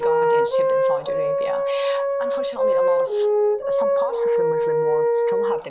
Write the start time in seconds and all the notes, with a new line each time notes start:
0.00 A#4
0.50 C5
1.04 C#5
2.56 C5
3.07 G#4
3.61 C#5
4.09 A#4